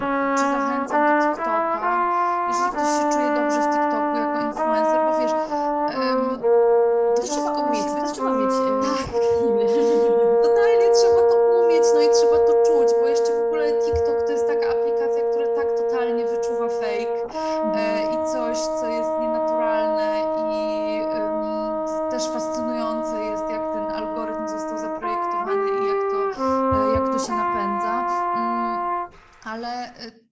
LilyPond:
\new Staff \with { instrumentName = "trombone" } { \time 4/4 \tempo 4 = 66 cis'4 d'8 e'8 f'4 d'4~ | d'4 dis'4 d'8 c'8 ais4 | d'4 c'4 ais2~ | ais1~ |
ais2. dis'4~ | dis'1~ | dis'2.~ dis'8 f'8 | g'4 c'4 f'2 | }